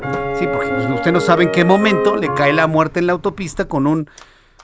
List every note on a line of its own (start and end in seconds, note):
0.00 0.43 C#3
0.00 1.77 C#4
0.00 0.89 G#4
0.00 1.33 F5
0.43 0.65 C#4
0.69 0.90 C4
0.90 1.12 A#3
0.90 1.78 A#4
1.12 1.35 G#3
1.33 1.80 F#3
1.33 2.22 D#5
1.77 2.24 G#3
1.77 2.22 C4
1.77 2.67 G#4
2.23 2.69 C#3
2.23 2.70 F4
2.23 2.67 C#5